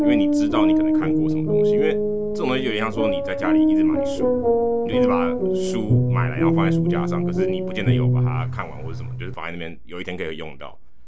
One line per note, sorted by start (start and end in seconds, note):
0.00 0.49 D4
0.53 1.00 D#4
1.00 1.46 D#3
1.46 2.92 G#3
2.96 3.42 C#4
3.42 3.91 D#4
3.93 4.18 C#4
4.20 4.43 B3
4.43 4.91 A#3
4.92 5.39 B3
5.39 5.88 F#3
5.88 6.37 B2
6.37 6.85 E3
6.85 7.34 F3
7.35 7.84 F#3
7.85 8.34 B2